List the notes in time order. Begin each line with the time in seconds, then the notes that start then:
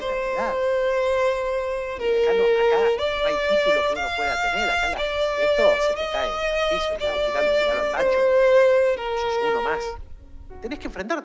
0.00 C5
1.99 A#4
2.98 D5
3.95 F5
4.97 D5
5.95 D#5
7.00 D5
7.97 C5
8.96 A#4